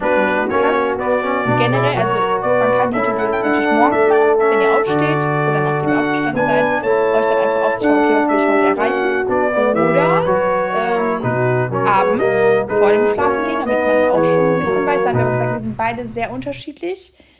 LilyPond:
<<
  \new Staff \with { instrumentName = "trumpet" } { \time 4/4 \tempo 4 = 123 b'4 cis''4 d''2 | cis''4 d''4 e''8 fis''16 g''16 fis''4 | e''8 d''8 e''4 d''2 | fis''4 gis''4 a''2 |
fis''4 e''4 fis''4 d''4 | e''4 cis''2 b'4 | cis''4 dis''4 b'4 cis''4 | dis''4 cis''2 b'4 | }
  \new Staff \with { instrumentName = "horn" } { \time 4/4 fis'2.~ fis'8 gis'8 | ais'4 b'4 a'2~ | a'1~ | a'4 b'4 cis''2 |
a'4 g'4 fis'4. d''8 | b'2 ais'4 fis'4 | ais'8 gis'8 ais'4 gis'4 fis'8 e'8 | dis'4 gis'4 fis'2 | }
  \new Staff \with { instrumentName = "trombone" } { \time 4/4 d'4 cis'4 b8 cis'8 d'8 e'8 | fis'2 e'4. d'8~ | d'4 cis'4 fis'2~ | fis'4 d'4 e'2 |
d'2 cis'4 d'8 b8 | g'4 fis'4. e'8 dis'4 | cis'8 b8 ais4 dis'4 cis'4 | b2 ais4 dis'4 | }
  \new Staff \with { instrumentName = "tuba" } { \time 4/4 b4 ais4 b4 b,4 | fis4 b4 cis'4 d'4 | a2 d2 | d'4 b4 a2 |
d'2 ais4 b4 | e4 fis2 b,4 | fis4 g4 gis4 ais4 | b4 e4 fis4 b,4 | }
>>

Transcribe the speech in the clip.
ein bisschen nehmen kannst. Und generell, also man kann die To-Do-List natürlich morgens machen, wenn ihr aufsteht oder nachdem ihr aufgestanden seid, euch dann einfach aufzuschreiben, okay, was will ich heute erreichen? Oder ähm, abends vor dem Schlafen gehen, damit man auch schon ein bisschen weiß. Da haben wir aber gesagt, wir sind beide sehr unterschiedlich.